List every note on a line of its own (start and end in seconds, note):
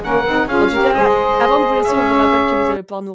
0.00 0.26 A#3
0.00 0.23 C#4
0.00 0.48 A#4
0.00 0.48 F#5
0.26 0.46 C4
0.26 0.48 D#4
0.46 0.92 C#4
0.46 0.71 F4
0.46 0.71 G#4
0.46 0.94 F5
0.71 0.95 G4
0.71 0.94 A#4
0.94 1.88 G#3
0.94 2.77 G#4
0.94 1.84 C5
0.94 1.83 D#5
1.83 2.77 C#4
1.83 2.76 C#5
1.83 2.74 E5